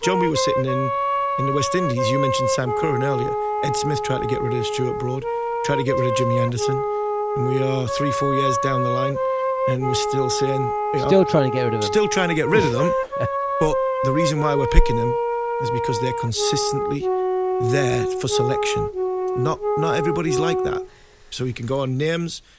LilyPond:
\new Staff \with { instrumentName = "saxophone" } { \time 4/4 \tempo 4 = 92 ais'8 c''8 cis''2 c''4 | gis'1 | ais'4 c''4 gis'2 | cis''2 c''4 gis'4~ |
gis'2. ais'8 c''8 | cis''4 c''4 ais'2~ | ais'4 gis'4 fis'2 | gis'4 fis'4 gis'4 fis'4 | }